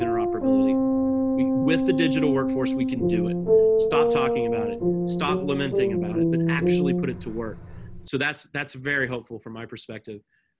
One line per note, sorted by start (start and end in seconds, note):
0.00 0.40 F4
0.40 2.98 C4
3.00 3.45 F3
3.46 3.90 A3
3.90 4.80 A#3
4.80 5.25 F3
5.26 5.71 F#3
5.72 5.92 G3
5.92 6.13 F3
6.13 6.57 E3
6.61 7.06 F3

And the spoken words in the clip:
interoperability. We, with the digital workforce, we can do it. Stop talking about it. Stop lamenting about it, but actually put it to work. So that's that's very helpful from my perspective.